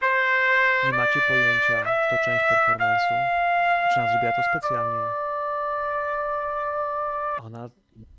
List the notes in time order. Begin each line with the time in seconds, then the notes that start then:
0.01 C5
0.91 D5
1.85 E5
2.79 F5
4.62 D5